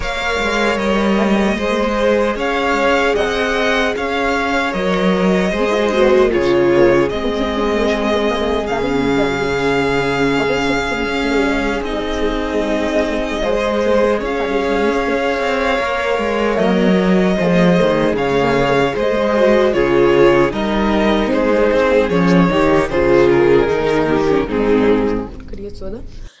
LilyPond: <<
  \new Staff \with { instrumentName = "violin" } { \time 4/4 \tempo 4 = 76 f''4 dis''2 f''4 | fis''4 f''4 dis''2 | cis''4 dis''2 f''4~ | f''2. dis''4~ |
dis''2 f''2~ | f''4 dis''2 f''4 | dis''4 cis''4 dis''4 c''4 | cis''4 c''8 ais'4. gis'4 | }
  \new Staff \with { instrumentName = "violin" } { \time 4/4 cis''2 c''4 cis''4 | dis''4 cis''2 c''4 | gis'1~ | gis'1~ |
gis'4 c''4 cis''2~ | cis''2 c''4 cis''4 | c''4 gis'4 ais'4 gis'4~ | gis'8 g'8 gis'4. g'8 dis'4 | }
  \new Staff \with { instrumentName = "viola" } { \time 4/4 ais'2 gis'2~ | gis'2 ais'4 gis'8 fis'8 | f'4 c'2 cis'4~ | cis'2. dis'4~ |
dis'4 gis'2. | ais'2 gis'2~ | gis'8 fis'8 f'4 dis'2 | cis'8 dis'8 f'4 dis'8. cis'16 c'4 | }
  \new Staff \with { instrumentName = "cello" } { \time 4/4 ais8 gis8 g4 gis4 cis'4 | c'4 cis'4 fis4 gis4 | cis4 gis2 cis4~ | cis2 cis'4 c'4~ |
c'4 gis4 cis'4. c'8 | ais8 gis8 fis4 f8 dis8 cis4 | gis4 cis4 g4 gis8 c'8 | f8 dis8 cis4 dis4 gis,4 | }
>>